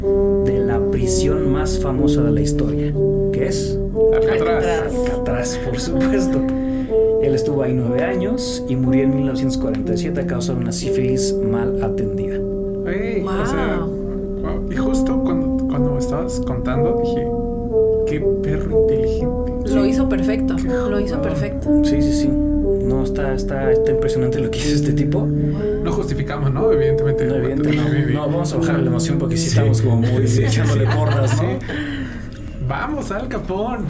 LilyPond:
\new Staff \with { instrumentName = "tuba" } { \time 4/4 \tempo 4 = 61 g4 fis4 d4 g4 | a4 b4 c'4 a4 | b4 c'4 f4 g4~ | g2. c'4 |
b4 ais4 a8 g8 a8 b8 | c'4 b8 cis'8 d'4 g4 | a4 d4 gis4 a4 | d4 e4 a,2 | }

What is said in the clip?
de la prisión más famosa de la historia, que es Alcatraz. Alcatraz. Alcatraz, por supuesto. Él estuvo ahí nueve años y murió en 1947 a causa de una sífilis mal atendida. Ey, Wow. O sea, wow. y justo cuando, cuando me estabas contando, dije, qué perro inteligente. Lo Sí. hizo perfecto. Lo hizo perfecto. Sí, sí, sí. No, está, está, está impresionante lo que hizo este tipo. No justificamos, ¿no? Evidentemente. No, evidente no. Vamos a bajar la emoción porque sí, Sí. estamos como muy Sí, echándole sí. porras, ¿no? Sí. Vamos al Capón.